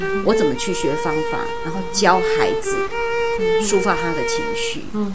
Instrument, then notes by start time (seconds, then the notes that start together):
violin
0.00 G4
0.29 A4
0.54 A#4
2.10 A4
2.64 G4
2.90 A#4
3.39 A4
3.68 A#4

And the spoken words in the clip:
我怎么去学方法，然后教孩子抒发他的情绪，